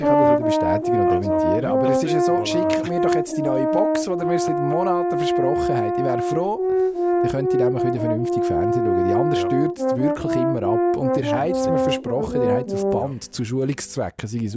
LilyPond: \new Staff \with { instrumentName = "horn" } { \time 4/4 \tempo 4 = 147 d'4 dis'4 f'4 dis'4 | c'4 f'4 dis'4 f'4 | dis'2 f'2~ | f'1 |
fis'4 f'4 fis'4 f'8 dis'8 | f'1 | c'8 d'8 e'4 f'4 c'8 d'8 | c'4. b16 a16 b4 g4 | }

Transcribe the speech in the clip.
Ich kann das Ja. wieder bestätigen und Also, dementieren. Aber es ist ja so, schick mir doch jetzt die neue Box, die ihr mir seit Monaten versprochen habt. Ich wäre froh, dann könnt ihr nämlich wieder vernünftig Fernsehen schauen. Die andere Ja. stürzt wirklich immer ab. Und ihr habt es mir versprochen, ihr habt es auf Band zu Schulungszwecken, sei es